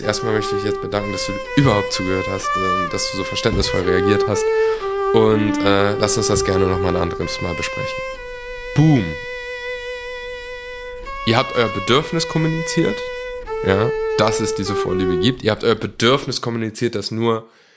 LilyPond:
\new Staff \with { instrumentName = "viola" } { \time 4/4 \tempo 4 = 125 g'2 c''4 b'4 | c''4 d''4 c''4. b'8 | g'4 a'4 g'4 d'4 | g'2. c''4~ |
c''4 b'2.~ | b'2. cis''4~ | cis''4 b'2. | a'2~ a'8 g'8 fis'4 | }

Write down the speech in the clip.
Erstmal möchte ich jetzt bedanken, dass du überhaupt zugehört hast, ähm, dass du so verständnisvoll reagiert hast. Und äh, lasst uns das gerne nochmal ein anderes Mal besprechen. Boom. Ihr habt euer Bedürfnis kommuniziert. Ja, dass es diese Vorliebe gibt. Ihr habt euer Bedürfnis kommuniziert, das nur,